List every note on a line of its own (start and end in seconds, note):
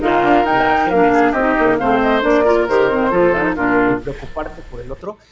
0.00 0.22 D#4
0.00 0.46 F4
0.00 1.12 A#4
0.00 0.45 F5
0.23 0.43 D4
0.43 0.88 D#4
0.43 0.92 D#4
0.43 0.89 G5
0.89 1.32 A#3
0.89 1.36 D4
0.89 1.32 F5
1.13 1.31 G#4
1.31 1.55 C4
1.31 1.76 G4
1.31 1.77 D#5
1.38 1.79 D#4
1.58 1.81 A#3
1.77 2.22 A3
1.77 2.21 C4
1.77 2.44 C5
1.77 1.99 F5
2.00 2.23 D#5
2.21 2.67 A#3
2.21 2.43 D4
2.21 2.67 D5
2.44 2.67 F4
2.44 3.10 A#4
2.68 3.11 D#3
2.68 2.91 G4
2.68 3.55 C5
2.91 3.11 C4
3.10 3.55 F3
3.10 3.33 F4
3.10 3.55 A4
3.35 3.55 D#4
3.55 4.02 A#2
3.55 4.00 D4
3.55 4.00 F4
3.55 3.99 A#4